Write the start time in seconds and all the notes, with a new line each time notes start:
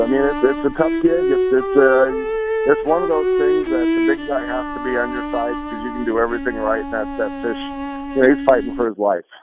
0.00 D4
0.78 E4
1.05 F#4
1.58 G4
2.08 A4
2.89 G4
3.11 F#4
3.65 E4
4.17 D4
6.29 C#4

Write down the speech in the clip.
I mean, it's it's a tough gig. It's it's uh, it's one of those things that the big guy has to be on your side because you can do everything right. And that that fish, you know, he's fighting for his life.